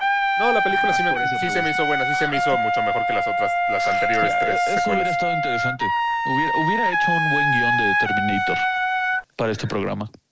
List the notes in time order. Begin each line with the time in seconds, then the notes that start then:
0.00 G5
1.15 F#5
2.31 F5
5.79 A#5
6.91 G#5
8.05 F#5